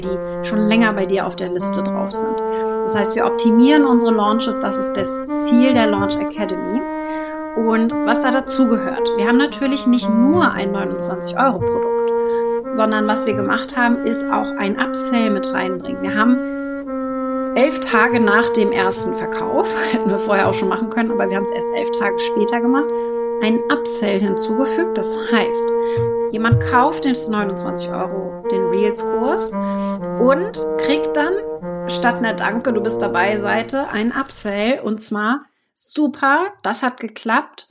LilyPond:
\new Staff \with { instrumentName = "bassoon" } { \time 4/4 \tempo 4 = 57 f4. g8 a4 ais4 | c'4 d'4 dis'4. d'8 | c'8 ais8 gis8 g8 f4 ais4 | c'4 cis'4 c'4 cis'4 |
c'4 ais4 a2 | ais2. a4 | ais4 dis4 f4 ais8 a8 | g8 f8 dis4 f4 ais,4 | }